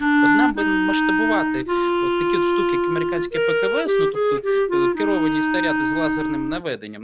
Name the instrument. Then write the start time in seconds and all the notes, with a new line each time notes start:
clarinet
0.00 D4
0.54 D#4
1.65 F4
3.31 A#4
3.85 G4
4.12 G#4
4.42 G4
4.68 F4
4.94 D#4